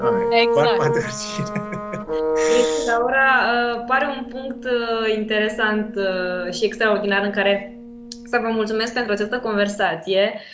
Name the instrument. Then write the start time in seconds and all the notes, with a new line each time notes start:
bassoon
0.00 A#3
1.01 G#3
2.06 D#3
3.08 A#3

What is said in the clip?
A, exact. Bani poate oricine. Cristi, Laura, uh, pare un punct uh, interesant uh, și extraordinar în care să vă mulțumesc pentru această conversație.